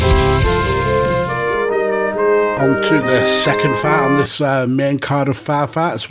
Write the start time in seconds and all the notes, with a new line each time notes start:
0.00 C4 E4 G4 C5
0.43 F3 F4 A4
0.64 G3 A#4
0.83 A3 C5
1.06 F3
1.27 A#3 A#4 D5
1.51 G#3
1.68 G3 D#4 D#5
1.91 D5
2.14 G#3 G#4 C5
2.57 G3 A#4
2.81 G#4
3.00 C4 G4 D#5
3.42 G#3 G#4 C5
3.83 F3 F4 D5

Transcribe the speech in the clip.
On to the second fight on this uh, main card of five fights.